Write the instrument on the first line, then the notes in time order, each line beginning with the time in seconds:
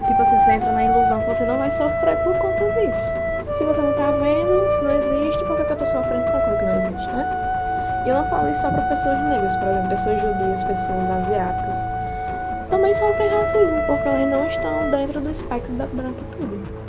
flute
0.00 G5
0.58 F#5
1.13 E5
3.45 D5
5.75 E5
6.91 F#5
12.68 E5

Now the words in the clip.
tipo assim, você entra na ilusão que você não vai sofrer por conta disso. Se você não tá vendo, se não existe, por que, eu tô sofrendo com uma coisa que não existe, né? E eu não falo isso só para pessoas negras, por exemplo, pessoas judias, pessoas asiáticas. Também sofrem racismo, porque elas não estão dentro do espectro da branquitude.